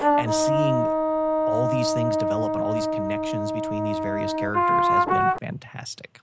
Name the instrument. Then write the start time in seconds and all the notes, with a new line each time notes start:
trombone
0.00 D4
0.25 D#4
4.53 F4
5.09 F#4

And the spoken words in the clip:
and seeing all these things develop and all these connections between these various characters has been fantastic